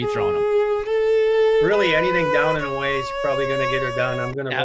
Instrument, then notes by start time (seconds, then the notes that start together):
violin
0.00 G#4
0.86 A4
1.71 B4
2.59 C#5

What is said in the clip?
you throwing him? Really, anything down and away is probably going to get her done. I'm going to yep.